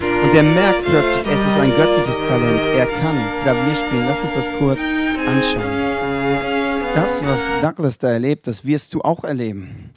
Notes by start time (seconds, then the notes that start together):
0.00 A#2 D4 F4 A#4
0.38 A#3 F4 A#4 D5
0.82 A3 C5 F5
1.24 G3 G4 A#4 D#5
1.63 A#3 F4 D5
2.04 D#3 G4 D#5
2.88 A#3 D4 F5
4.75 D#4 G5
5.15 C4 G#4 G#5
5.58 C#4 F5
6.01 C#3
6.41 C#4
6.80 B3
7.23 A#3 A#4 F#5